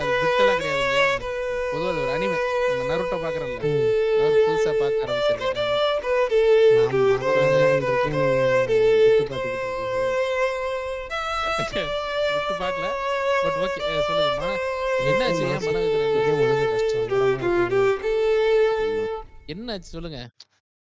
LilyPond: \new Staff \with { instrumentName = "violin" } { \time 4/4 \tempo 4 = 100 b'4 cis''4 b'2~ | b'2 a'2~ | a'8 d''8 c''16 d''8. b'8 a'4 g'8 | c''4 b'8 c''4 a'4 c''8~ |
c''2~ c''8 e''4 d''8~ | d''4 cis''2 d''4 | c''2 a'2~ | a'8 g'8 f'8 g'8 a'2 | }